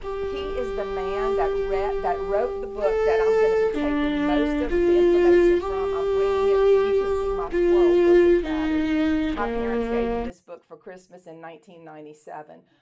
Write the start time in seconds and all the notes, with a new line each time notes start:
0.03 G4
2.81 A4
3.74 D4
4.70 F4
5.60 G4
7.52 F4
8.43 D#4
9.37 A#3